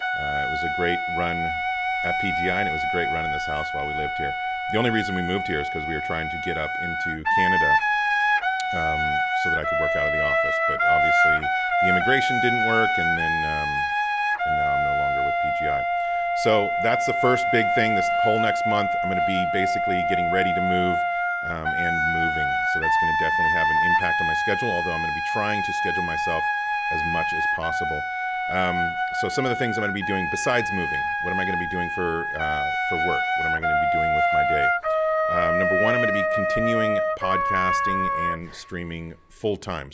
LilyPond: \new Staff \with { instrumentName = "trumpet" } { \time 4/4 \tempo 4 = 50 fis''1~ | fis''2 a''8 gis''8 fis''4 | e''4 f''8 fis''16 f''16 fis''4 gis''4 | f''1~ |
f''2 fis''4 a''4 | gis''2. fis''4~ | fis''4 gis''2 fis''4 | f''4 dis''2 cis''4 | }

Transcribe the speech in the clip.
Uh, it was a great run at PGI, and it was a great run in this house while we lived here. The only reason we moved here is because we were trying to get up into Canada um, so that I could work out of the office. But obviously, the immigration didn't work, and then um, and now I'm no longer with PGI. So that's the first big thing. This whole next month, I'm going to be basically getting ready to move. Um, and moving. So that's going to definitely have an impact on my schedule, although I'm going to be trying to schedule myself as much as possible. Um, so some of the things I'm going to be doing besides moving, what am I going to be doing for uh, for work? What am I going to be doing with my day? Um, number one, I'm going to be continuing podcasting and streaming full time.